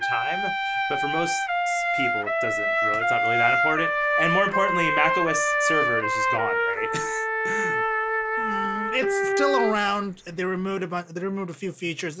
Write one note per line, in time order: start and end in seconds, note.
0.00 1.48 G5
1.48 2.23 F5
2.25 3.00 E5
3.00 3.75 F5
3.75 4.50 D5
4.52 5.26 C5
5.26 6.01 D5
6.02 6.38 C5
6.38 6.75 A#4
6.76 9.01 A4
9.01 9.76 G4